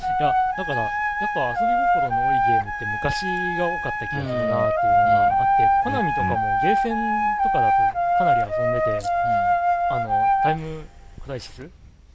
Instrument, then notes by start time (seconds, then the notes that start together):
flute
0.00 F#5
0.51 G#5
1.54 F5
2.09 G5
2.65 G#5
4.24 D#5
4.76 F5
5.29 G5
5.82 G#5
6.33 G5
6.88 G#5
7.39 G5
7.93 F5
8.47 D#5
9.02 F5
10.06 G5